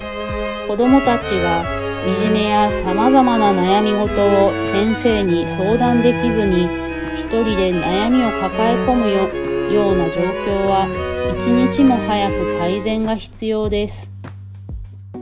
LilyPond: <<
  \new Staff \with { instrumentName = "violin" } { \time 4/4 \tempo 4 = 148 dis''2 e''4 fis''4 | e''8 dis''2~ dis''8 cis''4~ | cis''4 dis''4 e''4 fis''4~ | fis''4 gis''2.~ |
gis''2 a''4 gis''8 fis''8 | e''4 dis''2 cis''4~ | cis''2. dis''4 | cis''4 dis''4 c''2 | }
  \new Staff \with { instrumentName = "violin" } { \time 4/4 c''2 cis''4 dis''4 | cis''2 c''4 gis'4 | fis'2 gis'4 cis''4 | b'1~ |
b'2 cis''4 dis''4 | cis''2 c''4 gis'4~ | gis'4 ais'8 b'8 cis''4. b'8 | ais'2 gis'2 | }
  \new Staff \with { instrumentName = "viola" } { \time 4/4 gis'2. a'4 | gis'4 a'4 gis'8 fis'8 e'4 | cis'4 b4. e'4. | dis'4 e'2.~ |
e'2. dis'4 | gis'4 a'4 gis'8 fis'8 f'4~ | f'4 fis'2.~ | fis'4 dis'2. | }
  \new Staff \with { instrumentName = "cello" } { \time 4/4 gis2 cis'4 c'4 | cis'4 fis4 gis4 cis'4 | ais4 b4 gis4 a4 | b4 e2. |
e'4 dis'4 cis'4 c'4 | cis'4 fis4 gis4 cis4~ | cis4 fis8 gis8 ais8 fis8 b4 | fis4 g4 gis2 | }
>>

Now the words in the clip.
子どもたちがいじめや様々な悩み事を先生に相談できずに一人で悩みを抱え込むような状況は一日も早く改善が必要です。